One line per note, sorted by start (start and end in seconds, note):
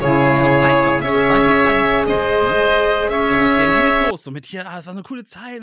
0.00 1.03 C#3
0.00 1.04 E4
0.00 1.03 G#4
0.00 1.01 C#5
1.01 2.06 C#4
1.01 4.11 G#4
1.01 2.06 C#5
1.01 2.04 E5
2.06 3.09 G#3
2.06 3.11 C5
2.06 3.09 D#5
3.09 4.11 C#4
3.09 4.11 C#5
3.09 4.11 E5